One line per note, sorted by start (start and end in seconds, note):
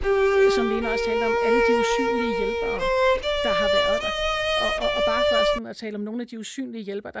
0.03 0.81 G4
0.81 2.78 A#4
2.78 3.18 C5
3.22 4.00 D5
4.00 4.80 D#5
4.80 5.59 D5